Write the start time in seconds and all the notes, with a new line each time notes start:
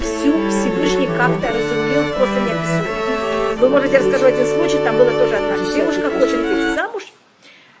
0.00 A3 E4 A4 C#5
0.34 G3
0.70 F#3 F#4
1.06 E3 G4
1.38 A4 D5 F#5
1.47 D3
2.12 G3 B4 E5
2.49 E3
2.85 A3 A4 C#5
3.19 G4
3.56 D3 F#4 A4 D5
5.38 D4
6.07 C#4 E4 E5
6.43 F#5